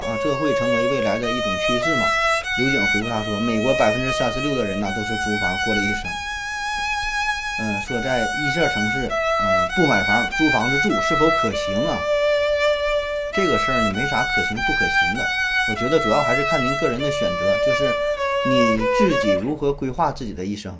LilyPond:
\new Staff \with { instrumentName = "violin" } { \time 4/4 \tempo 4 = 99 cis''2 dis''4 e''4 | fis''4 dis''2. | fis''2 gis''2~ | gis''4 fis''2 e''4 |
fis''4 g''8 fis''8 e''4 d''4~ | d''2 e''4 fis''4 | g''4 fis''4 e''2 | d''2 cis''4 b'8 cis''16 d''16 | }